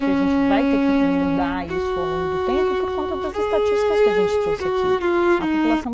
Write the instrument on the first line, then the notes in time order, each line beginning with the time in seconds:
violin
0.00 C#4
1.69 F#4
3.33 G#4
4.59 F#4
5.01 F4
5.41 D#4